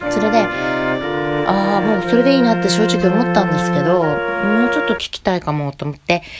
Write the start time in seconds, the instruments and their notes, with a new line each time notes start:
0.00 cello A#2, horn D4, trumpet F4, clarinet D5
0.51 cello C3, horn D#4
1.00 cello D3, horn F4, trumpet A#4
1.49 cello D#3
2.03 cello F3, clarinet C5
3.01 trumpet A4
3.99 cello A#3, trumpet A#4, clarinet C#5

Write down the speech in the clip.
それでああもうそれでいいなって正直思ったんですけどもうちょっと聞きたいかもと思って